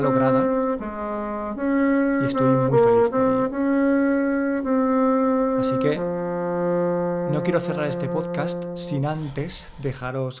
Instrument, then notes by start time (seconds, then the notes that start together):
bassoon
0.00 C4
0.79 G#3
1.55 C#4
2.33 C4
2.70 A#3
3.11 C4
3.50 C#4
4.63 C4
5.94 F3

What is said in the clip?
lograda y estoy muy feliz por ello. Así que no quiero cerrar este podcast sin antes dejaros